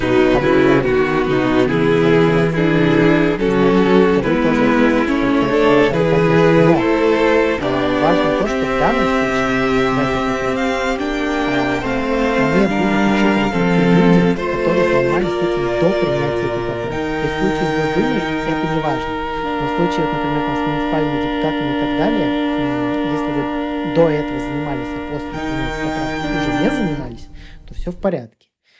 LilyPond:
<<
  \new Staff \with { instrumentName = "violin" } { \time 4/4 \tempo 4 = 71 b'4 fis'4 gis'4 e'4 | a'4 b'4 cis''4 b'4 | c''4 d''4 e''2~ | e''8 f''8 g''4 f''2~ |
f''4 c''4 d''2 | g''2. f''4~ | f''1~ | f''2 g''2 | }
  \new Staff \with { instrumentName = "violin" } { \time 4/4 dis'8 e'8 fis'8 dis'8 e'4 gis'4 | fis'4 e'4. a'8 gis'4 | a'4 g'2.~ | g'2 c''4 ais'4 |
a'4 c''4 ais'2~ | ais'1~ | ais'1~ | ais'1 | }
  \new Staff \with { instrumentName = "viola" } { \time 4/4 fis4 b2 d'4 | cis'4 b4 cis'8 d'8 e'4~ | e'4 d'4 c'2~ | c'4 d'4 c'4 d'4 |
c'4 f'2. | dis'2. d'4~ | d'1~ | d'2 dis'4 d'4 | }
  \new Staff \with { instrumentName = "cello" } { \time 4/4 b,8 cis8 dis8 b,8 e2 | fis4 gis4 a4 e4 | a4 b4 c'4 c4 | c'4 ais4 a4 g4 |
f4 a4 ais4 ais,4 | dis2. ais4~ | ais1~ | ais2 dis2 | }
>>